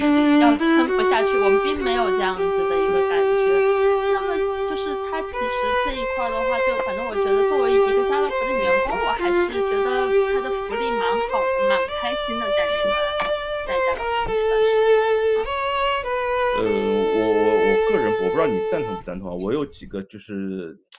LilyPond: \new Staff \with { instrumentName = "violin" } { \time 4/4 \tempo 4 = 101 d'4 e'8 fis'8 g'4 fis'4 | g'1~ | g'4 b'4 c''2 | g'2 c''4 ais'8 f'8 |
g'2 ais'4 c''4 | d''2. c''8 ais'8 | a'2 cis''4 b'4 | a'1 | }